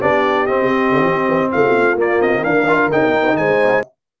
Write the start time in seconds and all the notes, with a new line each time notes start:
0.00 B3 D4 G4 D5
0.46 C4 D#5
1.51 A3 F4 F5
1.95 A#3 D5
2.20 C4 D#5
2.42 D4 A#4 F5
2.68 F4
2.91 D#4 G5
3.36 G#3 C5 G#5